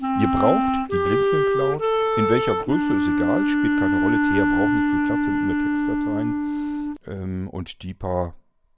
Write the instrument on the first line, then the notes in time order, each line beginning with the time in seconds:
clarinet
0.00 C4
0.89 G4
1.79 A4
2.66 D4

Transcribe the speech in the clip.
Ihr braucht die Blinzeln Cloud. In welcher Größe ist egal, spielt keine Rolle. Teer braucht nicht viel Platz, sind nur Textdateien. Ähm, und die paar